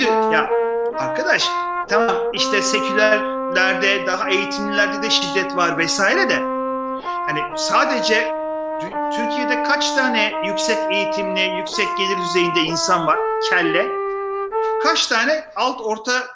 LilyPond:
\new Staff \with { instrumentName = "trombone" } { \time 4/4 \tempo 4 = 128 a4 ais4 dis'4 f'4 | ais4 c'2.~ | c'4 cis'2.~ | cis'4 c'2 f'4 |
dis'2. d'4~ | d'2 dis'2~ | dis'4 f'2 e'4 | a'4 g'2 a'4 | }